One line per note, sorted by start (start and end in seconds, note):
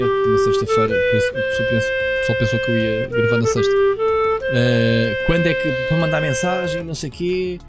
0.00 0.66 G4
0.66 0.88 A4
0.89 1.33 B4
1.33 3.10 C5
3.10 3.43 A#4
3.43 3.54 A4
3.54 3.96 G4
3.96 4.40 A4
4.40 6.83 C5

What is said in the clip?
erro na sexta-feira. O pessoal pensou que eu ia gravar na sexta. Uh, quando é que para mandar mensagem, não sei o quê.